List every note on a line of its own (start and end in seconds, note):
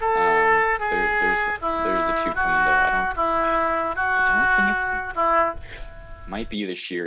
0.00 0.79 A4
0.79 1.58 G#4
1.61 2.35 E4
2.35 3.14 F#4
3.16 3.95 E4
3.95 5.13 F#4
5.15 5.54 E4